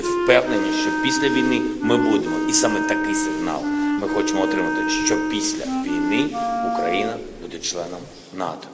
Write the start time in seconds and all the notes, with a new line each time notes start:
0.00 F4
0.41 D#4
1.77 D4
2.21 D#4
3.57 D4
4.03 D#4
5.61 C4
5.84 D4
6.29 A#3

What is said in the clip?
впевнені, що після війни ми будемо. І саме такий сигнал ми хочемо отримати, що після війни Україна буде членом НАТО.